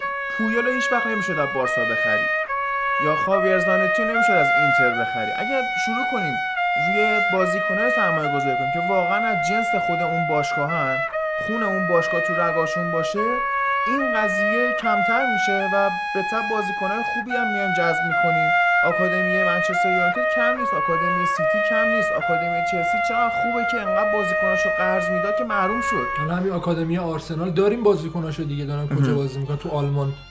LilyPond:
\new Staff \with { instrumentName = "trumpet" } { \time 4/4 \tempo 4 = 73 cis''2 dis''4 cis''4 | dis''4 f''4 fis''2 | f''4 dis''4 f''2~ | f''4 e''8 dis''2~ dis''8 |
cis''4 dis''4 f''8 fis''8 gis''4~ | gis''4 fis''4 f''4 dis''4 | f''8 dis''8 cis''4 dis''4 f''4~ | f''4 dis''2 cis''4 | }